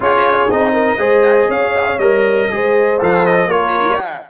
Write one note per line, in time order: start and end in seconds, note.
0.00 0.49 C#4
0.00 0.48 F4
0.00 0.72 G#4
0.00 0.50 C#5
0.50 0.97 C4
0.50 0.98 D#4
0.50 1.50 D#5
0.72 0.97 A#4
0.97 1.47 G#3
0.97 1.98 G#4
0.97 1.49 C5
1.48 1.98 C#4
1.48 2.49 C#5
1.48 1.98 F5
1.98 2.48 G3
1.98 2.50 A#4
1.98 2.98 D#5
2.50 3.01 G#3
2.50 2.99 G#4
2.50 3.51 C5
2.99 3.46 F3
2.99 3.49 A4
2.99 3.26 F5
3.26 3.50 D#5
3.46 3.96 A#3
3.46 3.99 F4
3.46 4.00 A#4
3.46 4.00 C#5